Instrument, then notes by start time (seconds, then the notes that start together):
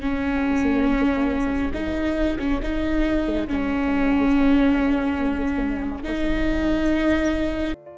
viola
0.00 C#4
1.73 D#4
2.38 C#4
2.62 D#4
3.47 C#4
6.03 D#4